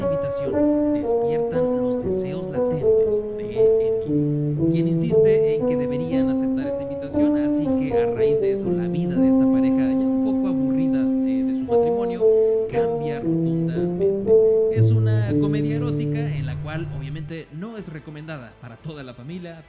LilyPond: \new Staff \with { instrumentName = "tuba" } { \time 4/4 \tempo 4 = 118 cis'4 d'4 ais4 b4 | fis4 b8 a8 gis4 a4 | d4 e4 a4 b4 | c'4 cis'4 d'4 c'8 ais8 |
a8 g8 f4 c'2~ | c'2. ais4 | a4 ais4 e4 f8 g8 | a4 a,4 d2 | }